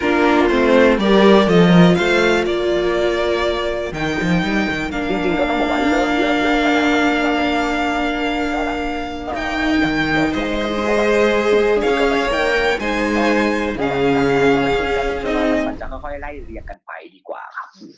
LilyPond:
<<
  \new Staff \with { instrumentName = "violin" } { \time 4/4 \tempo 4 = 122 ais'4 c''4 d''4 dis''4 | f''4 d''2. | g''2 f''2~ | f''1~ |
f''2. g''4~ | g''4 dis''2. | f''4 g''4 gis''2 | f''2. dis''4 | }
  \new Staff \with { instrumentName = "violin" } { \time 4/4 f'2 ais'4 a'8 ais'8 | c''4 ais'2.~ | ais'1~ | ais'1~ |
ais'1~ | ais'4 c''2. | cis''2 c''2 | gis'1 | }
  \new Staff \with { instrumentName = "viola" } { \time 4/4 d'4 c'4 g'4 f'4~ | f'1 | dis'2 d'2~ | d'1~ |
d'2. dis'4~ | dis'2 gis'2~ | gis'4 ais'4 dis'2 | cis'2. dis'4 | }
  \new Staff \with { instrumentName = "cello" } { \time 4/4 ais4 a4 g4 f4 | a4 ais2. | dis8 f8 g8 dis8 ais2~ | ais1~ |
ais2. dis'4 | dis4 gis2. | cis'4 ais4 gis2 | cis2 cis'4 c'4 | }
>>